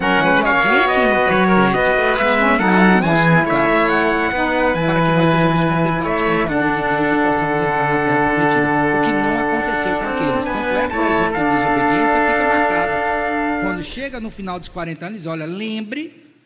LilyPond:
<<
  \new Staff \with { instrumentName = "trumpet" } { \time 4/4 \tempo 4 = 139 fis''4 f''4 dis''4 cis''4 | dis''4 e''4 fis''4 gis''4 | e''4 fis''2 gis''4~ | gis''2 e''4 fis''4~ |
fis''1~ | fis''1~ | fis''16 gis''4 a''4 f''4.~ f''16~ | f''1 | }
  \new Staff \with { instrumentName = "oboe" } { \time 4/4 ais'8 b'8 cis''4. b'4 ais'8 | b'2 a'4 gis'4 | cis''2 b'2~ | b'2 cis''4 a'4~ |
a'1~ | a'1~ | a'16 b'4 cis''4 a'4.~ a'16~ | a'1 | }
  \new Staff \with { instrumentName = "saxophone" } { \time 4/4 cis'4. fis'2~ fis'8~ | fis'4 b8 cis'8 dis'4 e'4~ | e'2 dis'4 e'4~ | e'2. d'4~ |
d'1~ | d'1~ | d'4~ d'16 e'4 d'4.~ d'16~ | d'1 | }
  \new Staff \with { instrumentName = "cello" } { \time 4/4 fis8 gis8 ais4 b4 fis4 | b8 a8 gis4 fis4 e4 | a2 b4 e4~ | e2 a4 d'4~ |
d'4 d2.~ | d2~ d16 d'4 c'8.~ | c'16 b4 a4 d'4.~ d'16~ | d'1 | }
>>